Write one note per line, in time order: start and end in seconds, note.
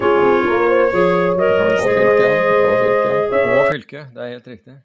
0.00 0.21 C#4
0.00 0.88 F4
0.00 0.43 G#4
0.00 1.35 C#5
0.21 0.44 C4
0.46 0.92 A#3
0.46 0.68 A#4
0.68 0.90 C5
0.90 1.36 F3
0.90 1.36 G#4
0.90 1.81 C#5
1.36 1.81 F#3
1.36 1.83 A#4
1.36 3.31 D#5
1.81 3.29 G#3
1.81 3.72 G#4
1.81 3.29 C5
3.29 3.72 C#4
3.29 3.72 C#5
3.29 3.72 E5